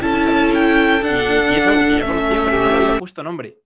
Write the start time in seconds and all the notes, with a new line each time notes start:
0.00 C#4 E4 A4 A5
0.54 G5
1.01 D4 F#5
2.00 A3 C#4 E5
2.49 G4